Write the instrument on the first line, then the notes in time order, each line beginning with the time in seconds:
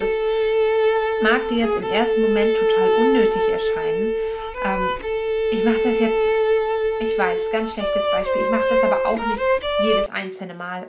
violin
0.00 A4
1.61 G#4
1.82 A4
4.53 B4
5.02 A4
7.79 D5
8.24 C5
9.17 A#4
9.37 C5
9.62 D5